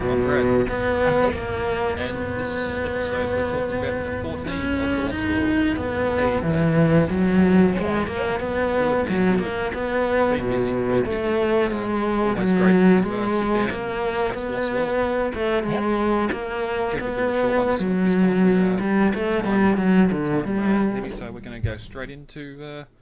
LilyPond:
\new Staff \with { instrumentName = "cello" } { \time 4/4 \tempo 4 = 91 b,4 b4 ais4 b4~ | b2~ b8. cis'4 dis'16~ | dis'8. b4 e4 fis4 gis16~ | gis16 ais8 b4 fis8 ais8 b4 b,16~ |
b,8. a4 gis4 fis4 gis16~ | gis8. ais4 b4. a8 gis16~ | gis8. ais4 b4~ b16 fis4~ | fis8 g8 a8 g8 fis8 d8 g4 | }